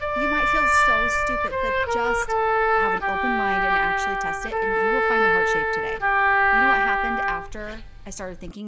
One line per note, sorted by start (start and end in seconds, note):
0.00 1.50 D5
1.50 1.86 C5
1.86 2.24 A#4
2.27 3.00 A4
3.00 4.50 G4
4.51 6.00 A4
6.00 7.50 G4